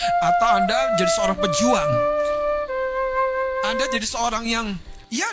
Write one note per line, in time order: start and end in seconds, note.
0.00 0.66 F5
0.66 1.33 E5
1.37 2.67 D5
2.67 4.02 C5